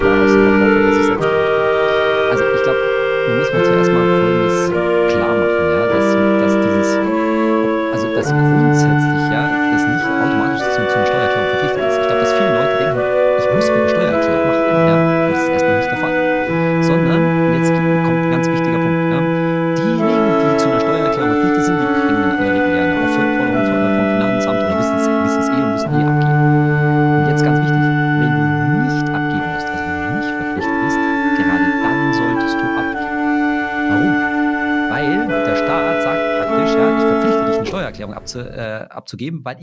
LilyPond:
<<
  \new Staff \with { instrumentName = "clarinet" } { \time 4/4 \tempo 4 = 51 ais'4 dis''4 c''2 | d''2 cis''4 fis''4~ | fis''2 e''4 d''4 | e''4 fis''4 gis''2~ |
gis''4 e''4 fis''2 | e''2 fis''2~ | fis''2 a''4. g''8 | fis''2 e''2 | }
  \new Staff \with { instrumentName = "clarinet" } { \time 4/4 g'8 a'8 ais'2 a'4 | ais'2 a'2~ | a'4 d''4 cis''4 b'4~ | b'1~ |
b'4 a'2 b'4~ | b'4 a'2.~ | a'1~ | a'2 b'4 a'4 | }
  \new Staff \with { instrumentName = "clarinet" } { \time 4/4 d'4 g'2 f'4~ | f'4 e'2 d'4~ | d'8 e'8 fis'2. | e'4. dis'8 e'2~ |
e'2 d'2~ | d'4 cis'4 d'2~ | d'2 e'8 d'8 e'4 | d'2. cis'4 | }
  \new Staff \with { instrumentName = "double bass" } { \time 4/4 g4 dis2 f4 | ais4 g4 a4 d4 | d'8 cis'8 b4 ais4 b8 a8 | gis8 e8 b4 e2~ |
e4 cis'4 d'8 cis'8 b8 a8 | g4 a4 d2~ | d4 d'4 cis'2 | d'2 gis4 a4 | }
>>